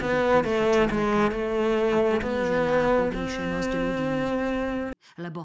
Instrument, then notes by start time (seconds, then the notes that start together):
cello
0.00 B3
0.44 A3
0.90 G#3
1.31 A3
2.21 B3
3.14 C4